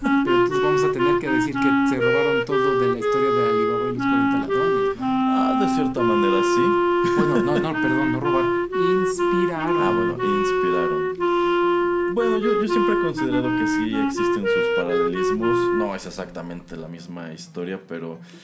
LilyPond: \new Staff \with { instrumentName = "clarinet" } { \time 4/4 \tempo 4 = 121 cis'8 f'8 fis'4 f'8 dis'8 cis'4 | ais'4 g'4 gis'2 | cis'4 g'4 c'2 | f'2.~ f'8 dis'8~ |
dis'8 f'4 fis'4 f'8. dis'16 f'8~ | f'8 fis'2 f'4.~ | f'8 fis'8 gis'8 f'4 dis'16 d'16 dis'4 | cis'8 f'8 ais'4 gis'8 fis'8 f'4 | }